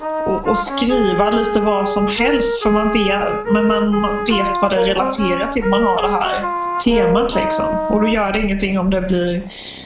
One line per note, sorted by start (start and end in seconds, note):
0.00 0.43 D#4
0.45 0.66 F4
0.67 0.88 C#4
0.88 2.17 G#4
2.17 2.59 A#4
2.60 3.45 G#4
3.45 3.88 A#4
3.92 4.30 G#4
4.30 4.72 F4
4.74 4.95 A#3
4.96 5.16 C4
5.16 5.59 C#4
5.61 5.99 A#4
5.99 6.20 G#4
6.23 6.42 F#4
6.42 6.85 F4
6.88 7.31 A#3
7.32 8.18 D#4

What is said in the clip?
och, och, skriva lite vad som helst. För man vet, men man vet vad det relaterar till. Man har det här temat liksom. Och då gör det ingenting om det blir